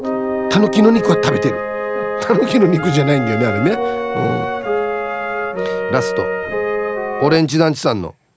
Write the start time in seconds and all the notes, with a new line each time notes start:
0.00 C4 D#4 G4 D#5
0.92 G#3 G#4 C5
2.77 C#4 C#5 F5
3.69 A#3 F#4 F#5
4.63 G#3 G#4 F5
5.52 F#3 A#4 D#5
6.49 G#3 G#4 C5
6.95 F#4